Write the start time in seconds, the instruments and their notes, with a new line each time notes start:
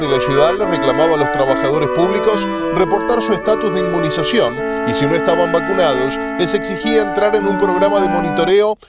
0.00 bassoon B3, clarinet F#4, oboe B4, flute D5
0.57 bassoon C#4, clarinet E4, oboe A4, flute E5
1.15 bassoon D4, clarinet D4, flute F#5
1.43 bassoon C#4, clarinet E4, flute E5
1.70 bassoon B3, clarinet F#4, oboe B4, flute D5
2.00 bassoon A3
2.27 bassoon G3, clarinet E4
2.56 bassoon E3
2.85 bassoon A3, oboe A4, flute C#5
3.40 bassoon D3, clarinet F#4, flute D5
4.54 bassoon A3, clarinet C#4, flute E5
6.80 bassoon D4, clarinet D4, flute F#5
7.38 bassoon F#3, flute A5
7.95 bassoon G3, oboe B4, flute G5
8.22 flute F#5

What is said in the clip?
de la ciudad le reclamaba a los trabajadores públicos reportar su estatus de inmunización y si no estaban vacunados les exigía entrar en un programa de monitoreo